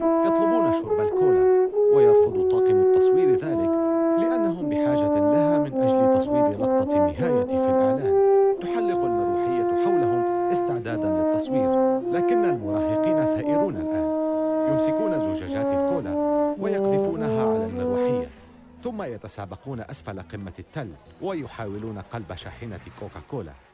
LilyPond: \new Staff \with { instrumentName = "horn" } { \time 4/4 \tempo 4 = 105 e'4. gis'8 fis'4 gis'4 | fis'2 e'2 | d'2 c'4 d'8 c'8 | d'8 b8 c'4 g'4 f'4~ |
f'2. dis'4 | c'4 f'4 dis'4. d'8 | dis'2. cis'4 | d'4 g4 a4 b4 | }